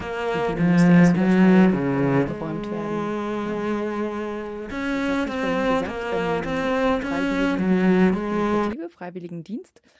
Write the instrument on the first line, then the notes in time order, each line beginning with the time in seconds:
cello
0.00 A#3
0.58 F3
1.16 F#3
1.72 C#3
2.26 G#3
4.70 C#4
5.27 C4
5.86 A#3
6.44 C4
7.02 C#4
7.58 F#3
8.13 G#3